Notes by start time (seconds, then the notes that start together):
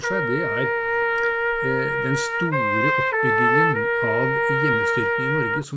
0.02 A#4
2.51 C5
3.12 A4
3.74 A#4